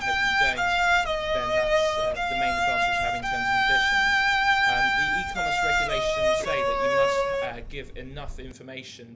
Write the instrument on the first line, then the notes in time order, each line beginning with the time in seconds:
violin
0.00 G5
0.56 F5
1.05 D#5
2.16 F5
3.22 G5
5.35 F5
5.88 D#5
6.44 C#5